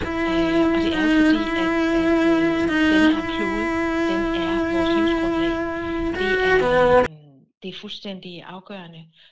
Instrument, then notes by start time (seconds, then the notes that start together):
cello
0.04 E4
0.92 D#4
1.34 E4
2.68 D#4
3.11 E4
6.15 F#4
6.60 B3